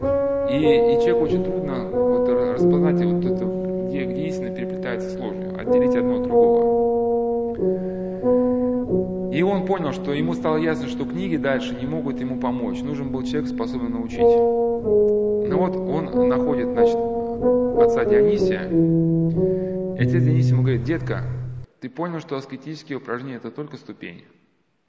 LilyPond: \new Staff \with { instrumentName = "tuba" } { \time 4/4 \tempo 4 = 93 cis'4 ais4 fis4 b4 | f4 fis2.~ | fis8. b4 ais2 fis16~ | fis8. b4 fis2 b16~ |
b1~ | b2 ais4 gis4 | fis4 b4 ais4 b8 ais8 | gis8 fis8 e4 fis4 b,4 | }